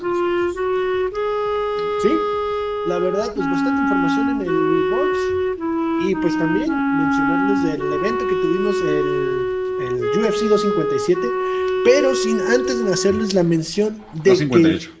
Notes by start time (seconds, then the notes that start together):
0.00 F4
0.54 F#4
1.11 G#4
3.35 C#4
4.44 F#4
5.56 E4
6.11 D#4
6.65 C#4
7.76 F#4
9.98 G#4
11.11 F#4